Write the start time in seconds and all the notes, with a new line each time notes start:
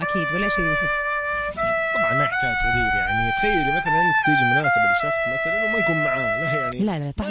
0.01 D5
1.56 E5
2.31 F#5
3.07 G5
3.85 A5
4.23 G5
4.63 F5
4.99 E5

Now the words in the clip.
أكيد. ولا شيء يوسف. طبعا ما يحتاج غدير يعني. تخيلي مثلا انت تيجي مناسبة لشخص مثلا وما نكون معاه لا يعني لا لا طبعا